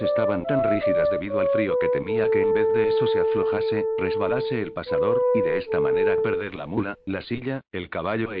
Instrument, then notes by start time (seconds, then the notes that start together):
horn
0.00 D5
0.43 E5
0.81 D5
1.27 C#5
1.66 B4
2.04 A4
4.86 B4
5.66 A4